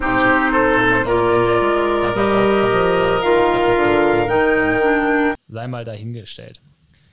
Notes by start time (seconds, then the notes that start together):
0.00 C4 D#4 G4 C5
0.51 A4
1.04 A#3 F4 A#4 D5
1.60 G#3
2.14 G3 G4 D#5
2.71 F3
3.22 D#3 F4 F5
3.75 D3
4.27 D#3 D#4 G5
4.81 D4